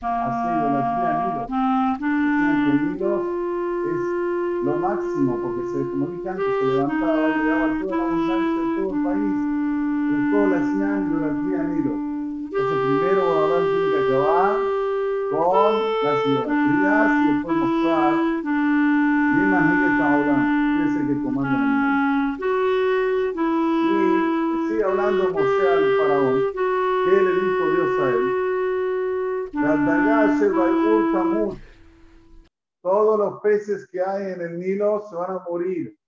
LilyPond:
\new Staff \with { instrumentName = "clarinet" } { \time 4/4 \tempo 4 = 61 ais4. c'8 d'4 f'4~ | f'2~ f'8 g'8 dis'4 | e'4 d'2.~ | d'8. g'2. a'16~ |
a'8. d'4 e'4 d'4~ d'16~ | d'4.~ d'16 cis'4 fis'4 e'16~ | e'4~ e'16 fis'8 g'4~ g'16 fis'4~ | fis'2 d'4 e'4 | }